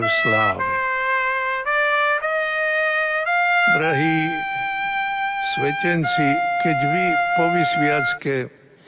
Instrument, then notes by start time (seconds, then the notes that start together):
trumpet
0.01 E5
0.58 C5
1.65 D5
2.21 D#5
3.25 F5
3.81 G5
6.02 F5